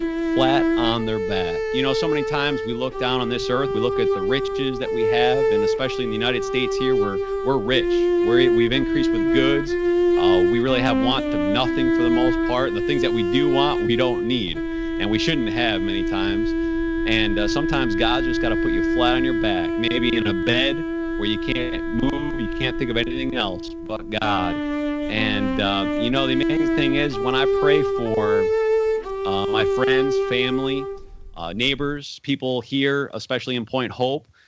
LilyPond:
\new Staff \with { instrumentName = "viola" } { \time 4/4 \tempo 4 = 62 e'4 a'2 g'4~ | g'4 a'4 g'2 | f'4 e'4 f'4 c'8 d'8 | e'4 f'2 e'4~ |
e'1~ | e'1~ | e'4 d'4 c'8 d'8 e'4 | g'4 a'4 g'2 | }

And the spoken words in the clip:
flat on their back. You know, so many times we look down on this earth, we look at the riches that we have, and especially in the United States here, we're we're rich. We're we've increased with goods. Uh, we really have want of nothing for the most part. And the things that we do want, we don't need, and we shouldn't have many times. And uh, sometimes God's just got to put you flat on your back, maybe in a bed where you can't move, you can't think of anything else but God. And uh, you know, the amazing thing is when I pray for uh, my friends, family, uh, neighbors, people here, especially in Point Hope.